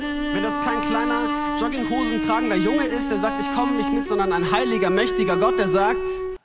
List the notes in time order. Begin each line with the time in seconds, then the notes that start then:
0.00 D4
1.76 D#4
2.89 C#4
4.05 F#4